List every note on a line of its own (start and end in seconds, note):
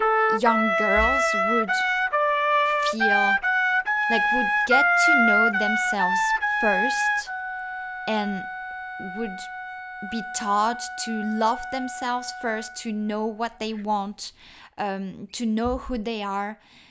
0.00 0.42 A4
0.44 1.67 E5
1.67 2.10 F#5
2.11 2.96 D5
2.99 3.41 G5
3.42 3.84 F#5
3.85 4.69 G#5
4.69 5.52 F5
5.52 5.95 F#5
5.97 6.40 A5
6.40 7.25 G#5
7.25 13.63 F#5